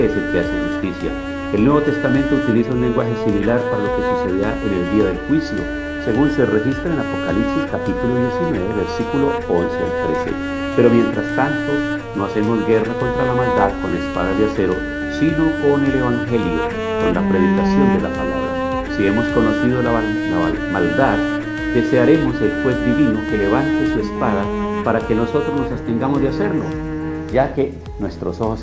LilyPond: \new Staff \with { instrumentName = "cello" } { \time 4/4 \tempo 4 = 70 d'4 cis'4 d'4 a4 | b4 cis'4 d'2 | cis'4 b4 ais4 b4 | cis'4 d'4 ais4 b4 |
cis'4 d'2 ais8 a8 | g4 c'4 d'4 dis'4 | d'4 dis'4 d'4 dis'4 | gis4 ais4 dis2 | }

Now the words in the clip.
es el que hace justicia. El Nuevo Testamento utiliza un lenguaje similar para lo que sucederá en el día del juicio, según se registra en Apocalipsis capítulo 19, versículo 11 al 13. Pero mientras tanto, no hacemos guerra contra la maldad con espadas de acero, sino con el Evangelio, con la predicación de la palabra. Si hemos conocido la, la maldad, desearemos el juez divino que levante su espada para que nosotros nos abstengamos de hacerlo. Ya que nuestros ojos